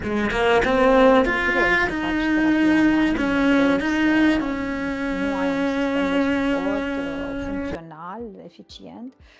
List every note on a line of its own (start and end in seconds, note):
0.03 0.30 G#3
0.30 0.62 A#3
0.64 1.25 C4
1.25 1.88 F4
1.89 3.15 D#4
3.17 3.80 C#4
3.80 4.40 D#4
4.40 7.71 C#4